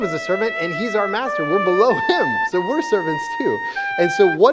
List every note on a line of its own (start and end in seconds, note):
0.00 1.20 E5
1.24 1.87 D5
1.88 2.51 A5
2.52 3.74 A#5
3.74 4.37 G5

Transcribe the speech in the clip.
was a servant and he's our master. We're below him, so we're servants too. And so, what